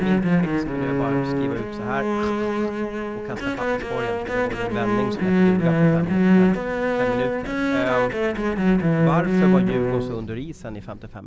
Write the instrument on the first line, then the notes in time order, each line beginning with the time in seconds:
cello
0.00 F#3
0.23 F3
0.43 D#3
0.65 C#3
1.55 G#3
3.40 C#4
3.57 B3
3.81 A#3
4.28 B3
4.52 A#3
4.70 G#3
5.20 F#3
5.59 E3
6.09 F#3
6.54 B3
7.46 C#4
7.87 B3
8.12 A3
8.36 G#3
8.57 F#3
8.81 E3
9.23 F#3
9.70 B2